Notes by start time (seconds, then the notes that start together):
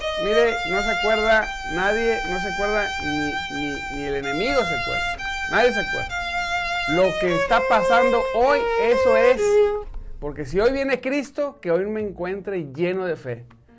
0.00 D#5
0.46 F5
1.41 G5
4.22 F5
5.18 G5
6.09 F5
7.02 D#5
7.28 C#5
7.48 C5
8.45 A#4
8.90 C5
9.36 G#4